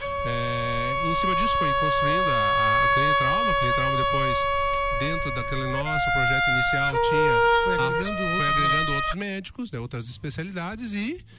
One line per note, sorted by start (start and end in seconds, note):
0.00 5.83 C#5
5.84 6.92 F5
6.92 8.04 A#4
8.04 9.14 D#5